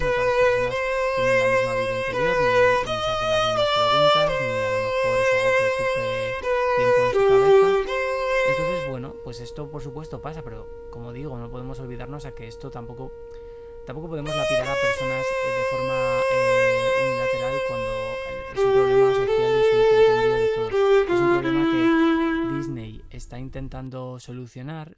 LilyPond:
\new Staff \with { instrumentName = "violin" } { \time 4/4 \tempo 4 = 84 b'4 c''2 b'4 | dis''4 d''4 c''2~ | c''4 b'4 g'4 c''4~ | c''8 ais'2.~ ais'8~ |
ais'1 | dis''8 cis''8 c''2.~ | c''2 g'4 a'4~ | a'4 g'8 f'8 e'2 | }